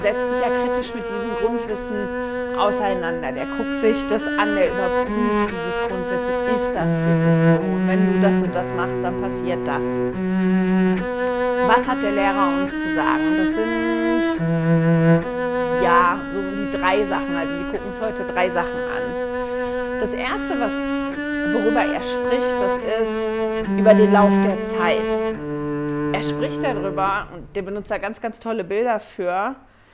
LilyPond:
\new Staff \with { instrumentName = "cello" } { \time 4/4 \tempo 4 = 71 b4 ais4 b2 | cis'4 d'8 b8 gis8 ais8 b4 | e4 fis4 b,2 | fis4 b4 cis'4 dis'4 |
e'4 e4 b4 cis'4~ | cis'4 b2. | cis'4 d'4 b4 a4 | g4 a4 d2 | }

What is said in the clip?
setzt sich ja kritisch mit diesem Grundwissen auseinander. Der guckt sich das an, der überprüft dieses Grundwissen. Ist das wirklich so? Wenn du das und das machst, dann passiert das. Was hat der Lehrer uns zu sagen? Das sind ja so um die drei Sachen. Also wir gucken uns heute drei Sachen an. Das erste, was, worüber er spricht, das ist über den Lauf der Zeit er spricht darüber und der benutzt da ganz, ganz tolle Bilder für,